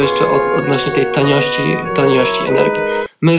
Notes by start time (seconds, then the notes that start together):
0.00 B3 F4 G#4 C#5
0.61 F#4
0.91 A#3
1.22 B3 B4 D#5
1.84 F#3 A#4 C#5
2.18 E4
2.44 G#3 D#4 B4
2.76 A#4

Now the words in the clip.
jeszcze od, odnośnie tej taniości, taniości energii. My